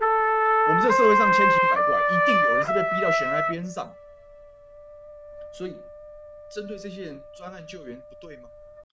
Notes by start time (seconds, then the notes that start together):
0.00 A4
0.89 C5
1.75 D5
2.67 E5
3.55 D5